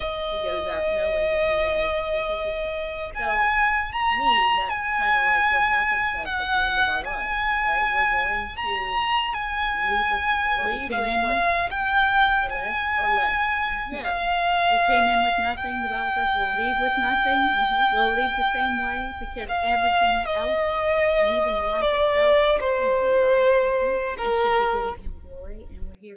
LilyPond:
\new Staff \with { instrumentName = "violin" } { \time 4/4 \tempo 4 = 77 dis''1 | gis''4 ais''4 gis''2 | fis''4 gis''2 ais''4 | gis''2 f''4 g''4 |
gis''2 f''2 | g''1~ | g''4 f''4 dis''2 | d''4 c''2 ais'4 | }